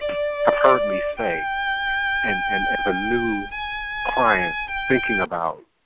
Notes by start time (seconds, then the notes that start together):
0.00 D5
1.16 G5
3.50 G#5
4.67 G5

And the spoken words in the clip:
have heard me say, and, and as a new client thinking about